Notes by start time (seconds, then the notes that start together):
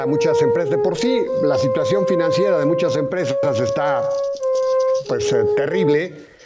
0.00 A#4
0.61 G#4
0.94 A#4
1.26 C5
3.16 C#5
4.39 C5
5.05 G#4
5.69 A4